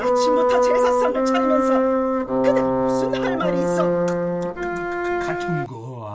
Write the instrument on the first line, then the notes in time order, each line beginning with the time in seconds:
bassoon
0.00 B3
1.12 C4
2.26 C3
3.40 F3
4.55 F4